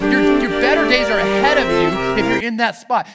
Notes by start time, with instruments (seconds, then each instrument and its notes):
0.00 cello G3, viola A#3, violin D4 G4
0.25 cello A3, viola C4
0.43 cello A#3, viola D4, violin G4
0.50 violin D5
0.71 cello A3
0.96 cello A#3, viola G4, violin A#4
1.21 cello G3
1.44 cello C4, violin E5
1.67 viola F4, violin A4
1.93 cello C3, viola G4, violin A#4
2.18 viola E4, violin F5
2.29 violin G5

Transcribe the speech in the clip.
Your, your better days are ahead of you if you're in that spot.